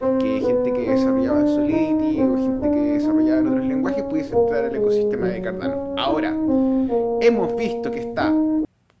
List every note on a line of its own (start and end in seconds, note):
0.01 0.42 C4
0.42 0.85 B3
0.86 1.28 C4
1.28 1.71 D4
1.71 2.15 D#4
2.17 2.61 C4
2.61 3.03 D4
3.03 3.45 D#4
3.45 3.87 C4
3.87 4.30 C#4
4.32 4.74 A#3
4.74 5.18 G#3
5.20 5.62 F#3
5.62 6.05 C#4
6.07 6.47 D#4
6.47 6.88 C4
6.88 8.18 A#3
8.19 8.63 D#4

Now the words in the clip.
que gente que desarrollaba en Solidity o gente que desarrollaba en otros lenguajes pudiese entrar al ecosistema de Cardano. Ahora, hemos visto que está